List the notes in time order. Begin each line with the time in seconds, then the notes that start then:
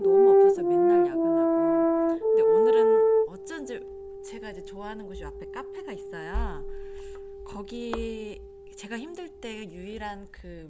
0.00 G4
0.56 F4
1.10 E4
2.20 A4
3.29 G4